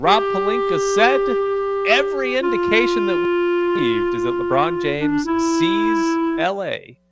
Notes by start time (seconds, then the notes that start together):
0.04 G4
2.40 F4
4.96 D4
5.24 E4